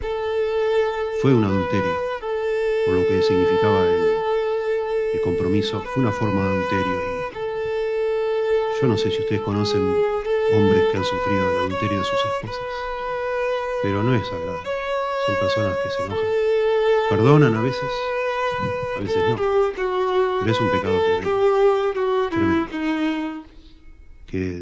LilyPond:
\new Staff \with { instrumentName = "violin" } { \time 4/4 \tempo 4 = 82 a'2 b'4 a'4~ | a'1 | b'2 a'2~ | a'4 gis'4 a'4 b'4 |
cis''4 b'2. | cis''2 a'2 | b'2 a'8 g'8 fis'4 | b'8 a'8 g'4 fis'8 e'8 dis'4 | }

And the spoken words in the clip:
fue un adulterio, por lo que significaba el, el compromiso, fue una forma de adulterio y yo no sé si ustedes conocen hombres que han sufrido el adulterio de sus esposas, pero no es agradable. Son personas que se enojan. Perdonan a veces, a veces no, pero es un pecado tremendo, tremendo. Que